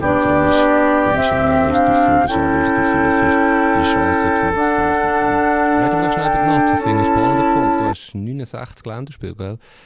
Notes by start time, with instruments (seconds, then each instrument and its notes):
0.00 bassoon B3, clarinet D4, oboe G4, flute D5
1.12 clarinet C4, bassoon C4, flute E5
1.68 clarinet D4, flute F5
2.27 bassoon C#4, clarinet E4, oboe A4, flute G5
4.54 bassoon D4, clarinet D4, flute F#5
6.23 flute G5
6.78 bassoon C#4, clarinet E4, flute A5